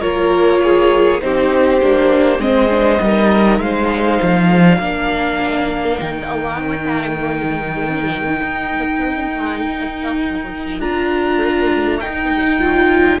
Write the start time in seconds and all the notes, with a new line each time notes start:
0.00 A#3 F4 A#4 C#5
0.63 G#4
1.21 C4 D#4 G4 C5
1.81 A#3 D4
2.38 G#3 C4 C5 D#5
2.69 D4
3.00 G3 D#4 A#4
3.59 G#3 C5 F5
4.22 F3
4.79 A#3 D4 A#4
6.00 D#3 D#4 G5
8.42 D#4
10.79 D4 F4 A#5
12.00 D#4 G5
12.59 F4